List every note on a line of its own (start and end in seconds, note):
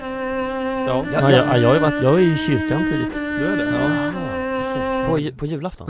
0.00 1.03 C4
1.03 2.05 D4
2.05 3.08 D#4
3.12 4.12 D4
4.12 5.15 C4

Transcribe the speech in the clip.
ja. Ja, Ja, ja. jag, jag har ju varit, jag är i kyrkan tidigt. du är det? Ja. Jaha, okej. På, ju- på julafton?